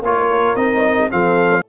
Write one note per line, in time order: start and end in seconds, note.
0.00 0.54 A#3
0.00 0.56 F4
0.00 1.10 A#4
0.00 0.55 C#5
0.55 1.09 C4
0.55 1.10 D#4
0.55 1.09 D#5
1.10 1.62 F3
1.10 1.62 C4
1.10 1.62 A4
1.10 1.62 F5